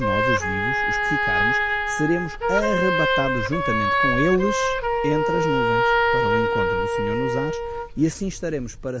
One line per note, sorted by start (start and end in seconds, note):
0.00 0.40 C5
0.40 2.37 G#4
2.41 2.61 A#4
2.61 3.49 C5
3.51 4.38 C#5
4.38 4.82 C5
4.82 7.88 A#4